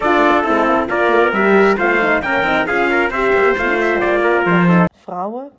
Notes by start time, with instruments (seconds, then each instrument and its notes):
0.00 cello D4, horn F4, trumpet A4 D5
0.43 cello C4, horn E4, trumpet A4
0.88 cello A#3, horn F4, trumpet A#4 D5
1.31 cello G3, horn G4, trumpet E5
1.77 cello A3, horn F4, trumpet C5 F5
2.00 horn D#4
2.21 cello A#3, horn C#4, trumpet A#4 G5
2.43 cello C4, horn D#4
2.66 cello C#4, horn F4, trumpet G#4 F5
2.90 trumpet A#4
3.10 cello C4, horn G4, trumpet C5 E5
3.33 cello A#3
3.57 cello A3, horn F4, trumpet F5
3.80 trumpet E5
4.00 cello A#3, trumpet D5
4.23 trumpet A#4
4.45 cello F3, trumpet C5
4.67 horn D#4, trumpet A4